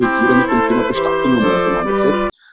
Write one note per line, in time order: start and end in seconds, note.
0.00 0.24 C4
0.00 0.91 E4
0.00 0.47 G4
0.00 1.38 C5
0.24 0.47 B3
0.47 0.94 A3
0.47 0.70 A4
0.70 0.93 B4
0.92 1.40 E3
0.92 1.38 G4
0.92 1.86 C5
1.38 1.83 F3
1.38 1.84 A4
1.38 2.30 D5
1.83 2.29 G3
1.83 2.07 G4
1.83 2.30 B4
2.09 2.30 F4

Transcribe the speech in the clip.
halt jeder mit dem Thema Bestattung nochmal auseinandersetzt.